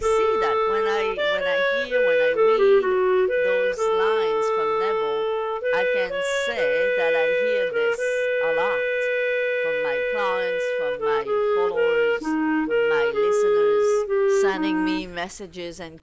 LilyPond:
\new Staff \with { instrumentName = "clarinet" } { \time 4/4 \tempo 4 = 128 a'2~ a'8 d''8 cis''4 | b'4 a'8 g'8 fis'4 b'4 | a'1 | b'4 cis''4 b'2~ |
b'8 ais'8 b'2.~ | b'2.~ b'8 a'8 | gis'4 ais'4 dis'4 ais'4 | gis'2 g'4 dis'4 | }